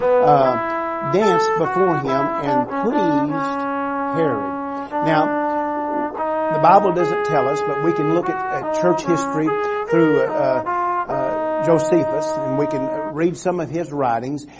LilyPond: \new Staff \with { instrumentName = "trombone" } { \time 4/4 \tempo 4 = 146 b4 e'2 a'4 | fis'4 e'4 d'8 cis'8 d'4 | cis'1 | d'2. dis'4~ |
dis'4 gis'2. | fis'4 dis'4 cis'4 gis'4 | ais'4 dis'4 f'4 dis'4~ | dis'1 | }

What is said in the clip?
uh, danced before him and pleased Herod. Now, the Bible doesn't tell us, but we can look at, at church history through uh, uh, Josephus, and we can read some of his writings.